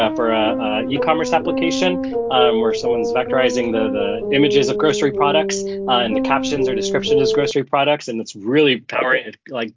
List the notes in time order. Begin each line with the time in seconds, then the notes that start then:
0.00 D#4
0.45 C4
0.95 B3
1.44 C4
2.11 A#3
2.34 A3
2.82 A#3
3.25 B3
3.73 C4
3.97 A#3
4.21 G#3
5.13 G3
6.09 C4
6.56 G3
7.06 A3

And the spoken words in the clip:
uh, for a, a, e-commerce application um, where someone's vectorizing the the images of grocery products uh, and the captions or description is grocery products, and it's really powering like